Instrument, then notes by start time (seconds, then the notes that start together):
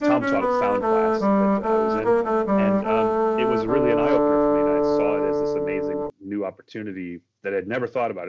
bassoon
0.00 D4
0.20 C#4
0.39 B3
0.81 A3
1.20 G3
1.62 A3
2.03 A#3
2.24 A3
2.46 G3
2.83 A3
3.67 D3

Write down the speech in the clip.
Tom taught a sound class that uh, I was in, and um, it was really an eye opener for me. And I saw it as this amazing new opportunity that I'd never thought about.